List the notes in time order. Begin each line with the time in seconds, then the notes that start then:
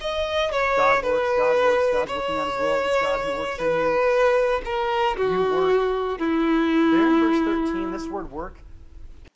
0.00 D#5
0.52 C#5
1.02 B4
2.07 C#5
3.58 B4
4.65 A#4
5.17 F#4
6.18 E4